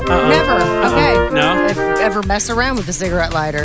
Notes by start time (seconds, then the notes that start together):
0.00 C4 G4 C5 D#5
0.25 A#3
0.46 A3 F4 F5
0.67 D#5
0.88 A#3 A#4 D5
1.28 C4 D#4 G#4 C5
1.51 D4 F4
1.73 D#4 G4 A#4